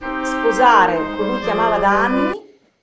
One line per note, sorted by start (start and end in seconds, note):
0.01 0.71 C4
0.01 1.41 D#4
0.01 0.94 G4
0.01 1.40 C5
0.71 0.94 A#3
0.94 1.17 G#3
0.94 1.88 C5
1.17 1.41 G3
1.40 1.84 F3
1.40 1.85 G#4
1.40 2.33 D5
1.84 2.31 G3
1.84 2.08 G4
1.84 2.33 B4
2.12 2.33 F4